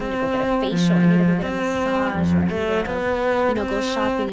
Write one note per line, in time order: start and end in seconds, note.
0.00 0.71 C4
0.71 1.42 F3
1.42 2.13 C4
2.14 2.49 F2
2.49 2.85 A3
2.85 3.56 B3
3.56 4.28 C4